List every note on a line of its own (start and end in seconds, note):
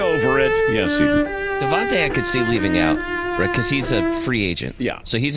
0.00 0.83 A4
0.83 1.25 D4
1.25 2.10 G4
2.12 2.55 F4
2.57 2.95 D#4
2.95 3.80 F4
3.85 4.28 E4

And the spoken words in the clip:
over it. Yes, Eden. Davante, I could see leaving out right? Because he's a free agent. Yeah. So he's